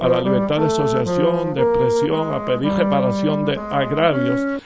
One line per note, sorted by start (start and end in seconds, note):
0.00 0.23 F3
0.23 0.49 G3
0.56 1.04 A3
1.04 1.56 F3
1.56 2.08 A#3
2.10 2.62 G#3
2.62 3.54 G3
3.55 4.07 G#3
4.10 4.59 C#4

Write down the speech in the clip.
a la libertad de asociación, de expresión, a pedir reparación de agravios,